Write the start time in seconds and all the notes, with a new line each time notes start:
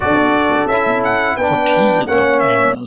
0.00 D4 F#4 A4 D5
0.67 C#4 E4 E5
1.04 F#5
1.36 B3 D4 B4 G5
2.06 A#3 C#4 C#5 F#5
2.39 E5